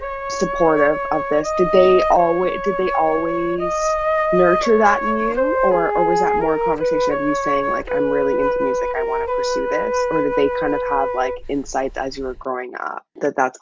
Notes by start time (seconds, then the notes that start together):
0.00 C#5
1.43 D#5
2.17 C#5
3.58 D#5
4.62 C#5
5.35 C5
5.71 G#4
6.40 A#4
6.79 B4
7.10 C#5
7.87 B4
8.94 A#4
9.27 B4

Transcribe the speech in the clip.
supportive of this. Did they mm. always did they always nurture that in you? Or or was that more a conversation of you saying like i'm really into music i want to pursue this? Or did they kind of have like insights as you were growing up that that's